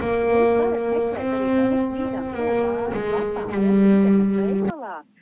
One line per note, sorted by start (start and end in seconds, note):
0.00 1.17 A#3
1.17 2.34 C4
2.34 2.93 A#3
2.93 3.51 G#3
3.51 4.69 G3